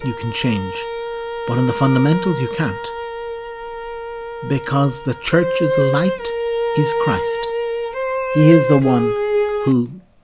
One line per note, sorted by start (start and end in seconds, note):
0.00 5.28 A#4
5.30 6.18 C5
6.18 7.93 A#4
7.93 8.81 C5
8.82 9.70 G#4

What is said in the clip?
you can change. But in the fundamentals you can't. Because the church's light is Christ. He is the one who